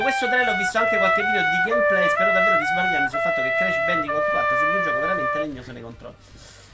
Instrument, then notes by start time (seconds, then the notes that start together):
trumpet
0.00 G5
0.23 F#5
0.75 E5
1.19 F#5
1.70 D5
2.16 E5
2.61 F#5
3.12 E5
4.07 D5